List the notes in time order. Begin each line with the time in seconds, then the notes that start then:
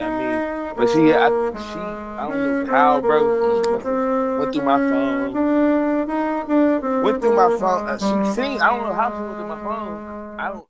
0.00 D#4
0.76 A#3
1.53 G#3
2.28 C#4
2.67 C4
3.02 A#3
3.83 C4
4.54 C#4
5.33 D4
6.07 D#4
6.47 D4
6.81 C4
7.20 A#3
7.58 G#3
8.00 G3
8.35 G#3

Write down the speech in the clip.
I mean, but she I she I don't know how, bro. She Mhm. must have went through my phone. Went through my phone. Uh, she seen. I don't know how she went through my phone. I don't.